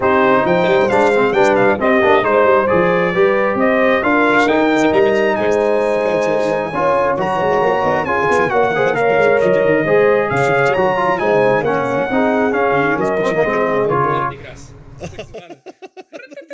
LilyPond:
<<
  \new Staff \with { instrumentName = "trumpet" } { \time 4/4 \tempo 4 = 134 c''4 g''4 f''4 g''8 f''8 | dis''4 c''4 d''2 | dis''4 f''4 g''4 ais''4 | gis''1 |
ais''2 gis''4 fis''4 | f''4 dis''2 f''4 | ais''4 gis''4 fis''2 | f''4 dis''2 cis''4 | }
  \new Staff \with { instrumentName = "horn" } { \time 4/4 g'4 c''2 b'4 | g'4 c''2 b'4 | c''4 ais'2. | c''2. cis''4~ |
cis''2 gis'4 cis''8 c''8 | cis''2 c''4 cis''4~ | cis''4 c''4 cis''4 gis'4~ | gis'4 ais'4 gis'2 | }
  \new Staff \with { instrumentName = "trombone" } { \time 4/4 dis'2 d'8 c'8 d'4 | c'8 d'8 dis'4 gis'4 g'4~ | g'4 f'4 dis'2~ | dis'2. f'4 |
fis'2 f'4 fis'8 gis'8 | ais'2 gis'2 | fis'8 f'8 dis'4 cis'4 dis'4 | cis'4. c'16 ais16 c'4 f'4 | }
  \new Staff \with { instrumentName = "tuba" } { \time 4/4 c'4 f8 g8 gis4 g4 | c'8 ais8 gis8 g8 f4 g4 | c'4 d'4 dis'4 g4 | gis2. cis'4 |
fis8 gis8 ais8 b8 cis'8 b8 ais4~ | ais8 gis8 fis8 dis8 gis4 cis4 | fis4 gis4 ais4 c'4 | cis'4 fis4 gis4 cis4 | }
>>